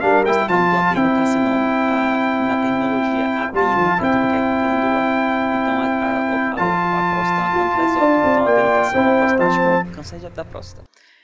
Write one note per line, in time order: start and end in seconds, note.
0.00 0.48 G3
0.00 0.24 D4
0.00 0.46 A#4
0.00 0.23 F5
0.25 0.49 E4
0.25 0.48 G5
0.46 0.94 F3
0.46 0.95 F4
0.46 7.96 C5
0.46 0.95 A5
0.95 3.52 C4
0.95 3.53 E4
0.95 3.53 G5
3.52 3.75 G3
3.52 3.98 F4
3.52 4.02 A5
3.75 3.99 F3
3.98 6.58 C4
3.98 6.56 E4
3.98 6.56 G5
6.56 7.51 F3
6.56 8.92 F4
6.56 8.43 A5
7.54 7.75 F4
7.75 7.98 E4
7.98 8.22 D4
7.98 8.92 D5
8.23 8.45 C4
8.45 8.92 A#3
8.45 9.39 G5
8.92 9.38 C4
8.92 9.36 E4
8.92 9.86 C5
9.36 9.85 F3
9.36 9.83 C4
9.36 9.86 A5